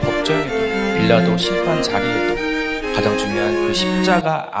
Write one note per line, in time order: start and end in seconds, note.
0.00 0.47 A#3
0.00 0.46 D4
0.00 0.23 F4
0.00 0.24 D5
0.23 0.46 G4
0.23 0.47 E5
0.46 0.71 A3
0.46 1.40 C4
0.46 1.39 A4
0.46 1.40 F5
0.71 0.95 G3
0.95 1.42 F3
1.39 1.64 A#3
1.39 2.13 A#3
1.39 1.86 F4
1.39 1.63 D5
1.63 1.88 C4
1.63 1.87 D#5
1.88 2.36 D4
1.88 2.81 A#4
1.88 2.35 F5
2.13 2.36 F4
2.35 3.30 D#4
2.35 2.83 D#4
2.35 2.82 G5
2.81 3.30 C4
2.81 3.28 G#4
2.81 3.76 G#5
3.29 3.50 A#3
3.29 3.77 F4
3.29 4.21 C#5
3.50 3.74 G#3
3.75 4.21 F#3
3.75 4.21 D#4
3.75 4.21 A#5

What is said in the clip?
법정에도 빌라도 심판 자리에도 가장 중요한 그 십자가